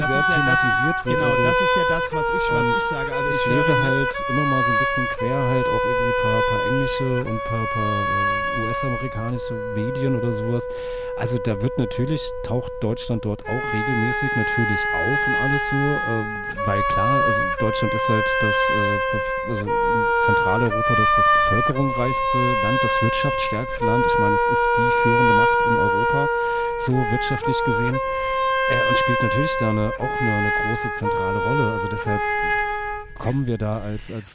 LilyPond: \new Staff \with { instrumentName = "oboe" } { \time 4/4 \tempo 4 = 58 fis'4 b'4 ais'4 b'4 | cis''4 b'2 cis''4~ | cis''4 b'2.~ | b'4 gis'2. |
cis''4 c''2 ais'4 | d''4 c''2 ais'4~ | ais'2 gis'8 ais'8 c''4~ | c''4 gis'4 ais'4 gis'4 | }